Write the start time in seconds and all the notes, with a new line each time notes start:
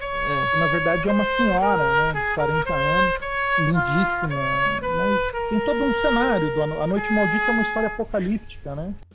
0.00 C#5
1.06 C5
1.61 A#4
2.14 G#4
2.38 A#4
2.65 C5
3.21 C#5
3.73 F4
4.29 C#5
4.81 B4
5.33 A#4
6.95 G#4